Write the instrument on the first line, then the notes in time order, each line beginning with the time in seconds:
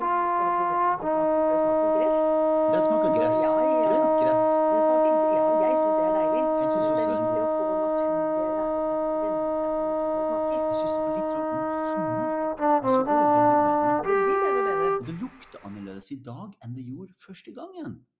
trombone
0.00 F4
1.01 D#4
12.58 D4
12.82 C4
13.05 D4
14.03 G4